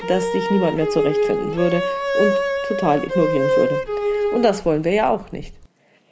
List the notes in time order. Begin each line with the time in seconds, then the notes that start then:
0.00 A#4
0.79 G#4
1.56 C#5
3.08 C5
3.85 G#4